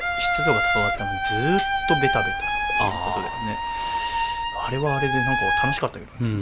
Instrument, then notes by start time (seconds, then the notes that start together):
violin
0.00 F5
0.98 G5
2.41 G#5
2.90 A#5
4.86 G#5